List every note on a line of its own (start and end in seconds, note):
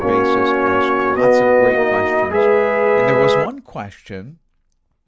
0.00 1.15 A#3
0.00 1.17 C#4
0.00 2.31 F#4
0.00 1.15 C#5
1.15 1.73 B3
1.15 1.75 B3
1.15 2.31 D#5
1.73 2.30 A#3
1.73 2.30 D#4
2.30 3.46 G#3
2.30 3.45 G#4
2.30 3.46 B4
2.30 3.46 E5